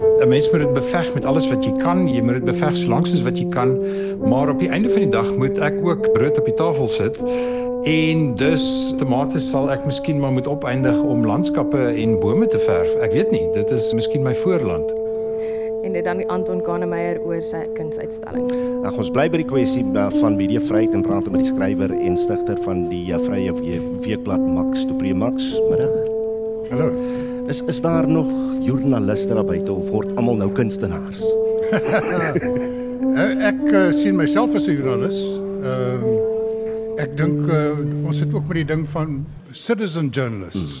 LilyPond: \new Staff \with { instrumentName = "tuba" } { \time 4/4 \tempo 4 = 50 a8 b8 c'4 f4 g8 c'8 | g4 a4 b4 c'4 | cis'4 d'4 a2~ | a2.~ a16 b8.~ |
b16 c'8 d'8 e'8 c'8 f'4 b8.~ | b16 c'4 a4 b4 c'8.~ | c'16 g4.~ g16 a4 b8 c'8 | d'4 g4 a4 d4 | }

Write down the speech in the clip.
'n mens moet dit beveg met alles wat jy kan. Jy moet dit beveg so lank soos wat jy kan, maar op die einde van die dag moet ek ook brood op die tafel sit En dus tomate sal ek miskien maar moet opeindig om landskappe en bome te verf. Ek weet nie, dit is miskien my voorland. En dit dan Anton Kahnemeyer oor sy kunsuitstalling. Ag ons bly by die kwessie uh, van mediavryheid en praat met die skrywer en stigter van die uh, Vrye Weekblad Max Dupree Max. Middag. Hallo. Is is daar nog joernaliste daar buite of word almal nou kunstenaars? Eh, ek uh, sien myself as 'n joernalis. Ehm um, Ek dink uh, ons sit ook met die ding van citizen journalists.